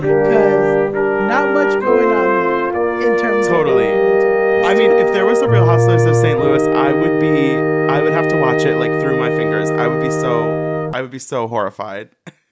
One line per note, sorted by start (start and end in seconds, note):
0.00 1.84 G3
0.00 0.92 A#3
0.00 0.91 D4
0.00 0.93 G4
0.92 1.82 D4
0.92 1.85 G4
0.92 1.80 A#4
1.80 2.73 A3
1.80 2.73 C4
1.80 3.64 F4
1.80 2.71 C5
2.73 3.64 A#3
2.73 10.93 A#3
2.73 3.64 D5
3.64 4.56 G3
3.64 5.46 G4
3.64 5.47 D#5
4.56 5.46 A#3
5.46 6.37 A#2
5.46 6.37 F4
5.46 6.37 D5
6.37 10.93 D#3
6.37 10.93 G4
6.37 10.91 D#5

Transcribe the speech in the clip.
Cause not much going on there in terms of Totally. like, mental. I mean, if there was a Real Housewives of St. Louis, I would be I would have to watch it like through my fingers. I would be so I would be so horrified.